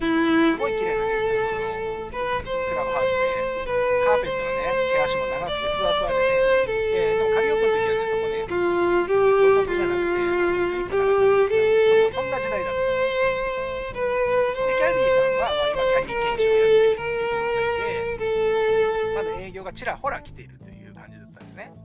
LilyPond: \new Staff \with { instrumentName = "violin" } { \time 4/4 \tempo 4 = 99 e'4 a'2~ a'8 b'8 | c''2 b'4 c''4~ | c''4 d''4 c''4 a'4~ | a'2 f'4 g'4 |
f'2 g'4 a'4 | c''2. b'4 | c''4. d''8 c''8 ais'8 a'4 | ais'2 a'2 | }